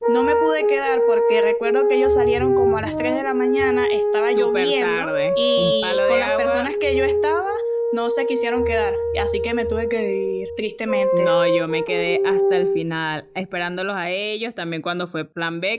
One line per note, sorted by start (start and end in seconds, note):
0.01 0.59 A#4
0.59 0.79 G#4
0.84 1.60 A#4
1.60 2.37 G#4
2.37 2.78 G4
2.82 3.21 D#4
3.21 5.02 G#4
5.03 5.84 C#5
5.86 6.24 C5
6.24 6.64 C#5
6.66 7.44 G#4
7.44 10.85 A#4
10.85 11.66 C5
11.68 11.87 A#4
11.87 12.05 G#4
12.05 12.85 G4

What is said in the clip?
no me pude quedar porque recuerdo que ellos salieron como a las 3 de la mañana, estaba lloviendo tarde, y con las agua. personas que yo estaba no se quisieron quedar, así que me tuve que ir tristemente. No, yo me quedé hasta el final esperándolos a ellos, también cuando fue Plan B,